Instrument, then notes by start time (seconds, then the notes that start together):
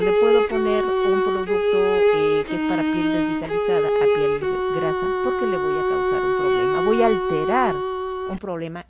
violin
0.00 G#4
0.51 F#4
1.46 G#4
2.47 D#4
3.48 G#4
4.41 F#4